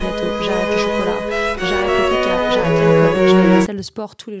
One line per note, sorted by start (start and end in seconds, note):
0.00 1.58 G#3
0.00 1.56 G#4
0.00 1.58 B4
0.00 1.30 D#5
1.30 1.56 E5
1.56 2.10 A#3
1.56 2.35 F#4
1.56 2.36 C#5
1.56 1.84 F#5
1.87 2.10 E5
2.10 2.61 B3
2.10 2.62 D#5
2.36 2.50 G#4
2.36 3.15 B4
2.52 2.65 A4
2.61 3.13 E3
2.61 3.15 G#4
2.61 3.66 C#5
3.13 3.65 F#3
3.13 3.42 F#4
3.13 3.66 A#4
3.42 3.66 E4